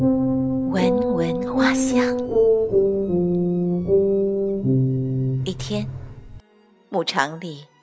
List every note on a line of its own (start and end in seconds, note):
0.00 0.77 C4
0.79 1.54 B3
1.54 1.90 C4
1.90 2.29 B3
2.30 2.69 A3
2.71 3.08 G3
3.08 3.85 F3
3.86 4.63 G3
4.63 5.40 C3